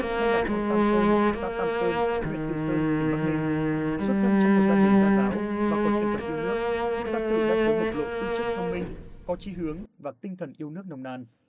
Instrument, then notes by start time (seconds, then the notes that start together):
cello
0.00 A#3
0.47 G#3
1.34 A#3
2.23 D#3
3.98 G3
5.31 G#3
6.18 A#3
7.05 A3
7.92 A#3